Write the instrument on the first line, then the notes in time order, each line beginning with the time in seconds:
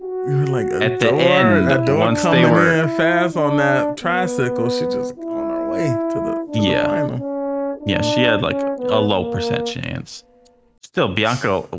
horn
0.00 F#4
1.36 E4
2.01 D4
2.68 E4
3.32 D4
4.01 B3
5.17 E4
6.46 D4
7.13 C#4
7.80 D4
8.44 C#4
8.77 B3
9.11 A#3